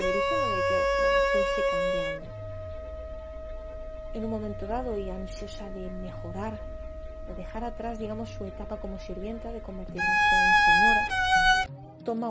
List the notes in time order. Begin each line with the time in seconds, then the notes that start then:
0.00 C#5
2.18 D#5
9.97 G#5
11.09 F#5